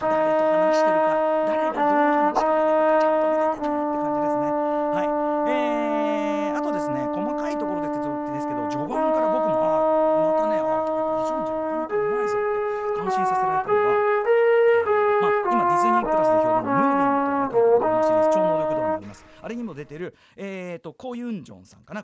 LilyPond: \new Staff \with { instrumentName = "trombone" } { \time 4/4 \tempo 4 = 101 dis'2. d'4 | dis'2 d'2~ | d'1~ | d'2. dis'4~ |
dis'1 | gis'2 fis'4 gis'4 | ais'4 gis'4 f'4 dis'4 | cis'4. ais8 dis'2 | }